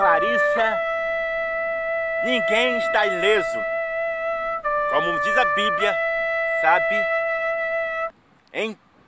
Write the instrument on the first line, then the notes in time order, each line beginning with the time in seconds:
trumpet
0.00 D5
0.62 E5
4.63 D5
5.78 E5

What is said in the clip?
Larissa. Ninguém está ileso. Como diz a Bíblia, sabe? Em